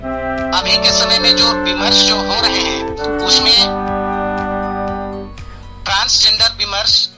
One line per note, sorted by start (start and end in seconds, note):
0.00 0.60 C4
0.00 0.61 C4
0.00 0.60 G4
0.00 0.59 E5
0.59 1.78 F#3
0.59 1.17 A3
0.59 1.76 A4
0.59 1.18 D5
1.17 2.34 D4
1.17 1.77 C5
1.76 2.37 G3
1.76 2.93 G4
1.76 2.36 B4
2.36 2.95 C3
2.36 2.95 E4
2.36 3.53 A4
2.95 3.54 D3
2.95 3.24 D4
2.95 3.56 F#4
3.24 3.53 C4
3.53 5.31 G3
3.53 5.31 B3
3.53 5.32 D4
3.53 5.30 G4